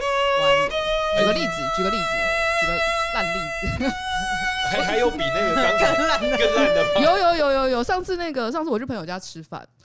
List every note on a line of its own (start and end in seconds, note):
0.00 0.69 C#5
0.70 1.38 D#5
1.38 3.79 E5
3.80 5.18 F#5
5.18 6.20 E5
6.20 7.24 D5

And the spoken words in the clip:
歪楼。举个例子，举个例子，举个烂例子，还还有比那个刚才更烂的更烂的吗？有有有有有，上次那个上次我去朋友家吃饭，